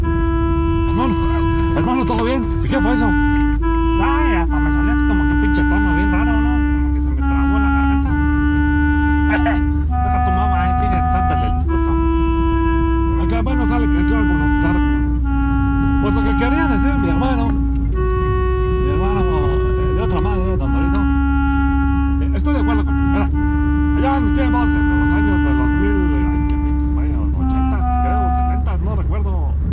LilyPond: \new Staff \with { instrumentName = "clarinet" } { \time 4/4 \tempo 4 = 67 e'2. d'4 | e'4 d'2. | cis'4 d'2 b4~ | b4 e'2 d'4~ |
d'4 cis'2. | fis'2. cis'4~ | cis'4 d'8 cis'8 d'2~ | d'2~ d'8 c'8 b4 | }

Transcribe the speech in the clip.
Hermano, hermano, ¿todo bien? ¿Y qué fue eso? Ay, hasta me salió así como que un pinche tono bien raro, ¿no? Como que se me trabó la garganta. Deja tu mamá ahí, sigue echándole el discurso. Acá, bueno, sale, claro como no, claro como no. Pues lo que quería decir mi hermano, mi hermano eh, de otra madre, Don Dorito, eh, estoy de acuerdo con él. Mira, allá en mis tiempos, en los años de los mil, ay, qué pinches fue, 80 creo, 70 no recuerdo,